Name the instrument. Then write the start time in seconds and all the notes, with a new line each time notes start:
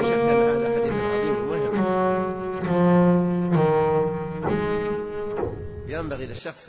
double bass
0.00 A#3
0.90 G#3
1.76 F#3
2.66 F3
3.55 D#3
4.49 G#3